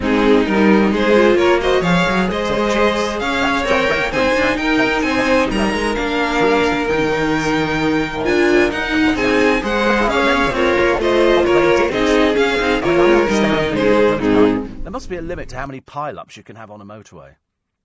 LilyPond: <<
  \new Staff \with { instrumentName = "violin" } { \time 4/4 \tempo 4 = 131 gis'4 ais'4 c''4 cis''8 dis''8 | f''4 dis''2 f''4 | g''4 gis''4 g''4 gis''4 | ais''4 f''2 g''4~ |
g''2 gis''4 fis''4 | gis''4 fis''4 f''4 cis''4 | dis''4 cis''4 dis''4 f''4 | cis''4 dis''4 c''4 gis'4 | }
  \new Staff \with { instrumentName = "violin" } { \time 4/4 dis'2 gis'4 ais'8 c''8 | cis''4 c''2 cis''4~ | cis''4 c''4 ais'4 c''4 | ais'1~ |
ais'1 | gis'4 c''4 cis''4 f'4 | c''4 ais'4 gis'2 | ais'2 gis'4 dis'4 | }
  \new Staff \with { instrumentName = "viola" } { \time 4/4 c'4 dis'4. f'4 fis'8 | gis'1 | ais'4 dis'2.~ | dis'4 d'2 dis'4~ |
dis'2 f'4 dis'4~ | dis'4 gis'2 ais'4 | f'2 dis'4 cis'8 dis'8 | f'4 dis'2 c'4 | }
  \new Staff \with { instrumentName = "cello" } { \time 4/4 gis4 g4 gis4 ais4 | f8 fis8 gis2 cis'4 | c'8 ais8 c'8 d'8 dis'4 c'4 | g8 gis8 ais2 dis4~ |
dis2 d'4 dis'4 | c'4 gis4 cis'4 c'8 ais8 | a4 ais4 c'4 cis'8 c'8 | ais8 gis8 g8 dis8 gis4 gis,4 | }
>>